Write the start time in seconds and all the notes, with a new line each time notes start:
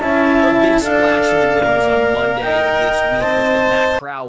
0.00 C#4 E4 E5 A5
0.80 D4 A4 D5 F5
1.63 A#3 A#4
2.41 D#4 D#5 G5
3.20 C4 C5 A5